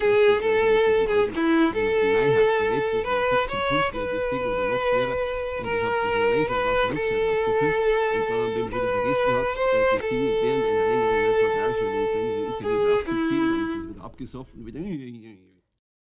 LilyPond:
\new Staff \with { instrumentName = "violin" } { \time 4/4 \tempo 4 = 138 gis'4 a'4. gis'8 e'4 | a'2. b'4 | cis''4 b'2.~ | b'4 ais'2 b'4 |
a'1 | b'2 c''4 a'4~ | a'1~ | a'4 gis'4 e'2 | }